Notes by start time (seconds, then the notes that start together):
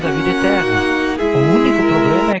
0.00 A#3 C#4 F#4 F#5
0.61 D#4
1.16 G#3 E4 G#4 E5
1.79 A#4